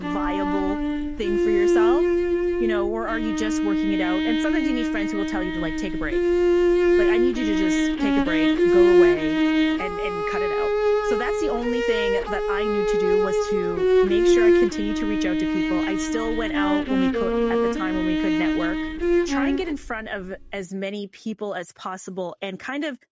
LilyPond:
\new Staff \with { instrumentName = "viola" } { \time 4/4 \tempo 4 = 98 d'2 f'2~ | f'4 dis'2.~ | dis'2 f'2 | dis'4 cis'8 dis'8 f'4 dis'4 |
gis'2. ais'4 | gis'2~ gis'8 fis'8 f'4 | dis'2. d'8 c'8 | ais4 dis'2 f'8 cis'8 | }